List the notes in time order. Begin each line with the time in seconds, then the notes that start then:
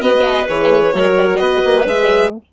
0.00 B3 F#4 B4 D#5
0.48 E3 G#4 C#5
0.93 F#3 F#4 A#4
1.37 B3 B4 D#5
1.64 A#3
1.84 G#3 G#4 E5